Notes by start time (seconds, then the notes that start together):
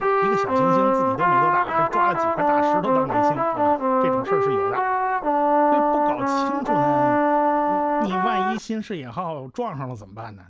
0.00 G4
0.47 C4
1.19 F4
1.67 E4
1.92 F4
2.15 E4
2.37 D4
2.83 C4
3.12 D4
3.36 E4
3.56 D4
3.79 C4
4.26 G4
4.75 F#4
5.23 D4
6.17 C#4
6.66 D4
8.09 F#4